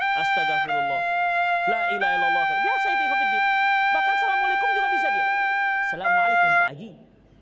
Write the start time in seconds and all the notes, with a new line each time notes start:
0.00 G5
0.68 F5
1.99 G5
6.03 F5